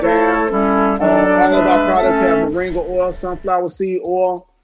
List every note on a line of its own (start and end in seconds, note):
0.00 0.51 A3
0.00 0.48 E4
0.00 0.51 A4
0.00 0.49 C#5
0.48 1.00 G3
0.48 0.98 C#4
0.48 0.99 E4
0.48 0.98 A4
0.98 1.50 F#3
0.98 1.97 D4
0.98 1.49 A4
0.98 1.49 D5
1.49 1.99 G#3
1.49 1.96 B4
1.49 2.49 E5
1.96 2.50 A3
1.96 2.50 C#4
1.96 2.45 A4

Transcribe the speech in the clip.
down. Um, all of our products have moringa oil, sunflower seed oil